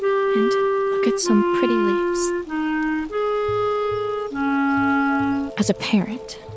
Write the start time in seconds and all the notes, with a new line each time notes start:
0.00 G4
1.22 F4
2.45 D#4
3.09 G#4
4.31 C#4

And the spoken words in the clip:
and look at some pretty leaves. As a parent,